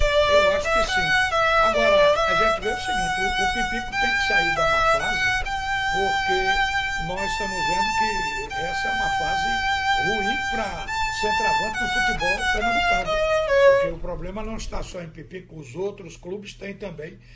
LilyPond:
\new Staff \with { instrumentName = "violin" } { \time 4/4 \tempo 4 = 138 d''4. e''8 fis''4 e''4 | d''4 e''4 fis''2~ | fis''4 g''4. e''4 fis''8~ | fis''8 g''2.~ g''8~ |
g''8 a''2. g''8~ | g''1~ | g''4 a''2 fis''4 | gis''8 fis''8 f''4 dis''4 cis''4 | }